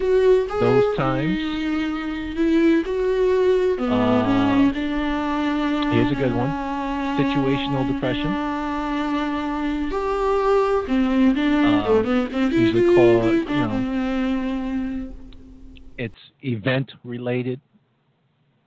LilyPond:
\new Staff \with { instrumentName = "viola" } { \time 4/4 \tempo 4 = 127 fis'4 gis'4 dis'2~ | dis'4 e'4 fis'2 | b4 cis'4 d'2~ | d'4 cis'2.~ |
cis'4 d'2.~ | d'4 g'2 c'4 | d'4 a8 b8 c'8 e'8 f'4 | e'8 d'8 c'2. | }